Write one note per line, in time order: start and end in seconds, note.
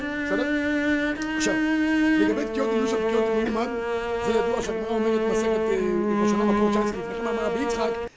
0.00 1.15 D4
1.16 2.30 D#4
2.30 3.46 A3
3.48 4.64 A#3
4.65 5.77 A3
5.77 6.93 G#3
6.93 8.08 A#3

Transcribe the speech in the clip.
בסדר? עכשיו, לגבי תקיעות דמיושב תקיעות דמאומד, זה ידוע שהגמרא אומרת מסכת אה, ראש שנה מקור 19 לפניכם, אמר רבי יצחק,